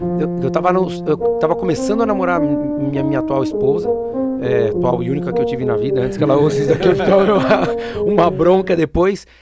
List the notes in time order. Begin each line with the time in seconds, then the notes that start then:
0.00 F3
1.20 A#3
1.76 C4
2.34 D4
2.95 D#4
3.51 G#3
3.84 A#3
4.13 C4
4.43 G#3
4.74 F3
5.31 A#3
5.60 G#3
5.87 G3
6.17 D#3
6.43 G#3
6.81 G3
7.05 C#4
7.34 C4
7.64 A#3
7.94 G#3
8.22 F#3